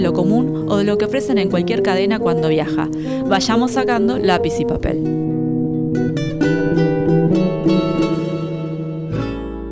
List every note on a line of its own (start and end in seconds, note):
0.00 0.86 D#3
0.86 1.29 G#3
1.29 1.51 G3
1.53 1.74 F3
1.74 2.17 G3
2.19 2.62 A#3
2.62 3.04 D#3
3.04 3.48 C4
3.51 3.72 A#3
3.72 3.94 G#3
3.94 4.14 G3
4.14 4.36 G#3
4.36 4.80 A#3
4.83 9.21 D#3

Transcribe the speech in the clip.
lo común o de lo que ofrecen en cualquier cadena cuando viaja. Vayamos sacando lápiz y papel.